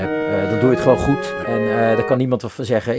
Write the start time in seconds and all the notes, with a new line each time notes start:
0.00 D#3 A#4 D#5 F#5
0.71 F3 G#4 G#5
1.10 F#3 C#5
1.44 G#3 C5 D#5
1.79 F#4 A#4